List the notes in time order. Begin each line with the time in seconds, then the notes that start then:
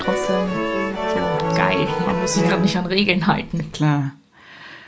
0.00 B3 F#4 B4 D5
0.25 G#4
0.46 A3 E4 A4 C#5
0.71 G3
0.91 F#3 A3 A4 D5
1.19 B3
1.40 E3 C#4 C#5
1.86 D#3 B3 B4
2.11 A3
2.30 E3 E4 G#4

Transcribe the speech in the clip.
trotzdem so geil. Man muss sich Ja. gerade nicht an Regeln halten. Klar.